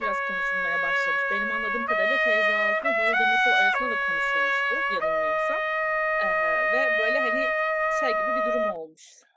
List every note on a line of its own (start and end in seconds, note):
0.01 1.87 C#5
1.87 2.81 D#5
2.84 3.13 E5
3.13 3.74 F#5
3.74 4.99 C#5
5.00 8.75 D#5